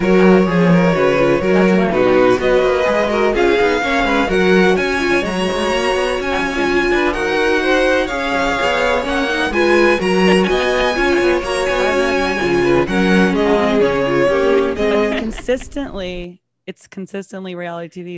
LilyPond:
<<
  \new Staff \with { instrumentName = "violin" } { \time 4/4 \tempo 4 = 126 cis''1 | b'4 dis''2 f''4~ | f''4 fis''4 gis''4 ais''4~ | ais''4 gis''2 fis''4~ |
fis''4 f''2 fis''4 | gis''4 ais''4 gis''2 | ais''8 gis''2~ gis''8 fis''4 | dis''4 cis''2 dis''4 | }
  \new Staff \with { instrumentName = "violin" } { \time 4/4 ais'4 gis'8 ais'8 b'4 ais'4 | fis'4 b'4. ais'8 gis'4 | cis''8 b'8 ais'4 cis''2~ | cis''2~ cis''8 b'8 ais'4 |
c''4 cis''2. | b'4 ais'4 dis''4 cis''4~ | cis''2~ cis''8 b'8 ais'4 | gis'2 g'4 gis'4 | }
  \new Staff \with { instrumentName = "viola" } { \time 4/4 fis'4 gis'4 fis'8 f'8 fis'4 | dis'4 fis'4 gis'8 fis'8 f'8 dis'8 | cis'4 fis'4. f'8 fis'4~ | fis'4.~ fis'16 f'4~ f'16 fis'4~ |
fis'4 gis'2 cis'8 dis'8 | f'4 fis'2 f'4 | fis'2 f'4 cis'4~ | cis'8 c'8 cis'8 f'8 ais4 c'4 | }
  \new Staff \with { instrumentName = "cello" } { \time 4/4 fis4 f4 cis4 fis4 | b,4 b8 ais8 gis4 cis'8 b8 | ais8 gis8 fis4 cis'4 fis8 gis8 | ais8 b8 cis'4. d'8 dis'4~ |
dis'4 cis'4 b4 ais4 | gis4 fis4 b4 cis'8 b8 | ais8 b8 cis'4 cis4 fis4 | gis4 cis4 cis'4 gis4 | }
>>